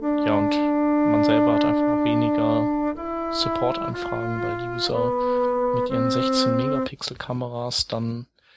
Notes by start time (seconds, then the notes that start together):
0.00 D4
2.96 E4
3.93 F4
4.91 B3
5.88 C4